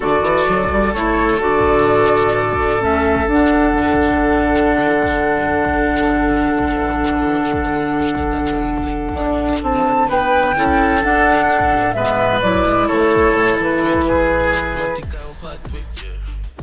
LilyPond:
<<
  \new Staff \with { instrumentName = "flute" } { \time 4/4 \tempo 4 = 128 d''2 cis''4 d''4~ | d''2 e''4 fis''4~ | fis''1~ | fis''1~ |
fis''1~ | fis''8 a''4 g''2 fis''8~ | fis''4. e''4 d''4 cis''8~ | cis''4 b'2. | }
  \new Staff \with { instrumentName = "oboe" } { \time 4/4 a'1~ | a'1~ | a'1~ | a'1~ |
a'1~ | a'4. b'4 a'4.~ | a'4. b'2 a'8~ | a'2 gis'2 | }
  \new Staff \with { instrumentName = "clarinet" } { \time 4/4 fis'2 e'4 fis'4~ | fis'2 cis'4 d'4~ | d'1~ | d'1~ |
d'1~ | d'2~ d'8 e'4 d'8~ | d'4. b4 e'4.~ | e'1 | }
  \new Staff \with { instrumentName = "bassoon" } { \time 4/4 d8 e8 fis8 g8 a4 d4~ | d2 a4 d'4 | d1~ | d1~ |
d2.~ d8 d'8~ | d'8 c'4 b4 cis'4 d'8~ | d'4. gis4 fis8 gis8 a8~ | a8 a,8 e2. | }
>>